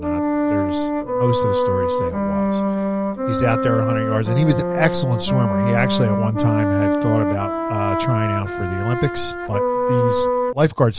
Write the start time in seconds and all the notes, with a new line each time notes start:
0.00 D4
1.05 B3
2.11 G3
3.15 C4
4.24 F3
5.25 G3
6.33 D4
7.37 E4
8.44 F4
9.50 B3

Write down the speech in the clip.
not. There's most of the stories say it was. He's out there 100 yards, and he was an excellent swimmer. He actually at one time had thought about uh, trying out for the Olympics, but these lifeguards